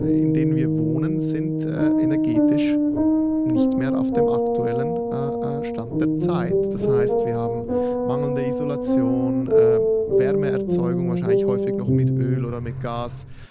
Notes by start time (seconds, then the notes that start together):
0.00 D#3
1.77 D#4
2.34 D4
2.96 D#4
3.55 C4
4.12 A#3
5.91 D#3
6.20 F3
6.49 G3
6.81 G#3
7.08 A#3
7.68 B3
8.86 C4
9.49 A3
10.09 G3
10.67 F3
11.24 G3
11.86 C3